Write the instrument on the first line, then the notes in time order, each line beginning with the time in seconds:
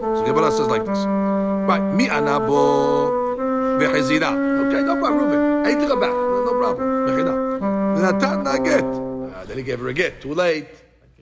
bassoon
0.00 A3
0.85 G3
2.09 A3
2.52 B3
3.36 C4
4.21 C#4
5.06 D4
5.92 B3
6.76 C4
7.59 G3
8.45 C3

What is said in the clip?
So Gemara says like this. Right. Mi anabo v'chizira. Okay, no problem, Reuben. I need to go back. No, no problem. mechida V'natan na get. Ah, then he gave her a get. Too late.